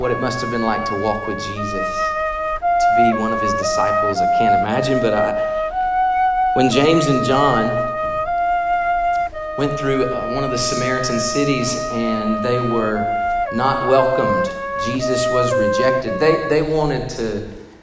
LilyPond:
\new Staff \with { instrumentName = "flute" } { \time 4/4 \tempo 4 = 116 cis''2. dis''4~ | dis''4 f''4 cis''4 dis''4 | f''4 dis''2 fis''4~ | fis''4 dis''2. |
f''2 dis''2~ | dis''1~ | dis''4 f''4 cis''4 c''4 | cis''4 dis''4 c''4 cis''4 | }